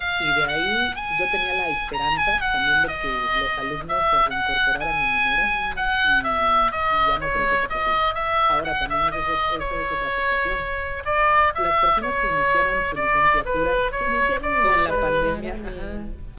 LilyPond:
\new Staff \with { instrumentName = "oboe" } { \time 4/4 \tempo 4 = 125 f''4 fis''4 gis''2 | ais''8 gis''8 fis''4 dis''2 | e''4 fis''4 gis''2 | fis''4 e''4 dis''4 cis''4 |
dis''4 e''4 fis''8 e''8 dis''4 | cis''2. d''4 | e''4 cis''2 d''4 | b'4 cis''4 d''4 b'4 | }